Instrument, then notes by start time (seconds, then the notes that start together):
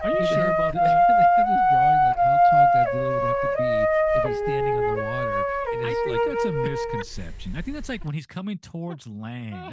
flute
0.00 D#5
0.74 F5
1.43 F#5
2.15 F5
2.85 C#5
3.55 D#5
4.24 G#4
4.95 C#5
5.65 A#4